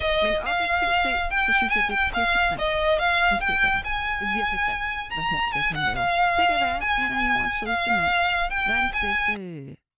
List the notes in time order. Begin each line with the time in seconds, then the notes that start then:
0.00 D#5
0.45 F5
1.30 G5
1.69 G#5
1.90 G5
2.13 F5
2.58 D#5
2.98 F5
3.40 G5
3.84 G#5
5.10 A#5
5.51 G#5
5.74 F#5
5.95 F5
6.80 G#5
7.65 F5
8.50 G5
8.93 G#5